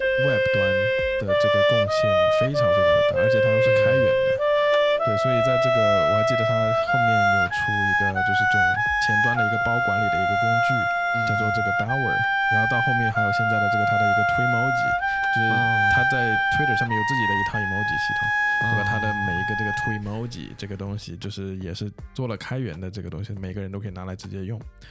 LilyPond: \new Staff \with { instrumentName = "clarinet" } { \time 4/4 \tempo 4 = 96 c''2 d''4 dis''4 | d''4 c''2 d''4 | e''2. f''4 | gis''4 fis''4 gis''4 f''4~ |
f''2. g''4~ | g''4 f''2. | g''2. ais''4 | gis''1 | }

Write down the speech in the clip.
Web 端的这个贡献非常非常的大，而且它又是开源的。对，所以在这个我还记得它后面有出一个就是这种前端的一个包管理的一个工具，叫做这个 Bower，然后到后面还有现在的这个它的一个 Twemoji，就是 它在 Twitter 上面有自己的一套 emoji 系统，对吧？它的每一个这个 Twemoji 这个东西就是也是做了开源的这个东西，每个人都可以拿来直接用。